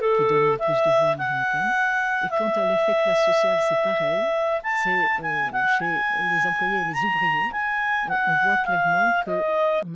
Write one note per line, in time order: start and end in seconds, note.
0.00 0.58 A4
0.58 1.16 E5
1.17 2.30 F#5
2.30 4.60 E5
4.63 5.20 A5
5.21 5.50 G#5
5.52 5.80 F#5
5.80 6.93 G#5
6.93 7.51 A#5
7.52 8.08 G#5
8.08 8.65 F#5
8.65 9.23 F5
9.26 9.83 D#5